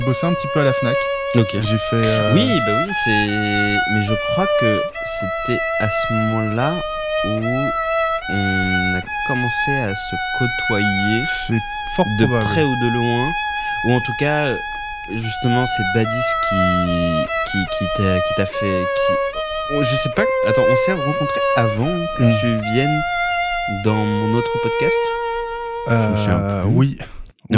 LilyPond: \new Staff \with { instrumentName = "violin" } { \time 4/4 \tempo 4 = 73 cis''2 dis''4 e''8 gis''8 | fis''4 d''4 e''2 | dis''4 e''4 fis''4 gis''4 | fis''2 gis''2~ |
gis''2~ gis''8 fis''4 e''8~ | e''8 dis''8 e''16 fis''16 dis''4 cis''4 dis''8~ | dis''8 c''4 cis''4 dis''4 f''8~ | f''4 ais'2. | }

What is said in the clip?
bossé un petit peu à la Fnac. Ok. J'ai fait euh, Oui, bah oui, c'est. Mais je crois que c'était à ce moment-là où on a commencé à se côtoyer c'est fort de probable. près ou de loin, ou en tout cas, justement, c'est Badis qui qui qui t'a qui t'a fait qui. oh, Je sais pas. Attends, on s'est rencontrés avant que Mm. tu viennes dans mon autre podcast? Euh, oui. Oui,